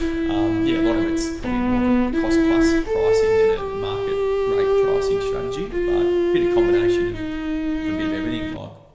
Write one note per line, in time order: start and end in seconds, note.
0.00 1.42 E4
1.44 2.13 B3
2.13 2.84 E4
2.86 3.56 A4
3.56 5.70 G4
5.71 7.13 F4
7.13 8.56 D#4